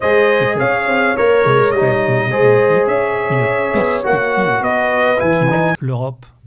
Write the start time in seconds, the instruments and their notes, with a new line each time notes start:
0.00 tuba G#3, trombone G#4, horn C5, trumpet D#5
0.59 tuba C#4, horn C#5, trumpet F5
0.87 tuba C4
1.16 tuba A#3, trombone A#4, trumpet C#5
1.43 tuba G#3
1.70 tuba G3, trombone D#4, trumpet D#5
2.30 tuba G#3, trombone G#4, horn C5
2.87 tuba C#4, horn C#5, trumpet E5
3.74 tuba B3
4.03 tuba A#3, trombone F#4, trumpet F#5
4.61 tuba B3, horn B4, trumpet D#5
5.16 tuba E3, trombone E4, trumpet G#5
5.49 trombone D#4